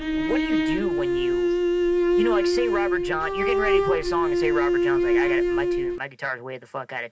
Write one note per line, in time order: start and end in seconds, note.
0.00 0.79 D#4
0.79 3.19 F4
3.21 4.01 G4
4.02 5.98 F4